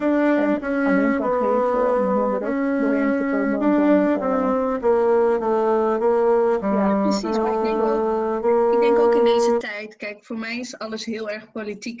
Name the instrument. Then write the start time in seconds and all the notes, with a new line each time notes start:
bassoon
0.00 D4
0.61 C#4
1.21 B3
2.41 C#4
3.59 D4
4.20 C4
4.81 A#3
5.39 A3
5.99 A#3
6.61 G3
7.22 A3
8.41 A#3